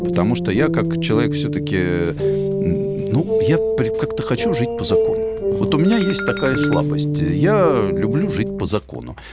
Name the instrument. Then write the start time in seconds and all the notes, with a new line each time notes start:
tuba
0.00 F3
0.56 E3
1.08 D3
2.18 G3
3.26 A3
4.38 A#3
4.87 A3
5.40 G3
6.51 D3
7.60 G3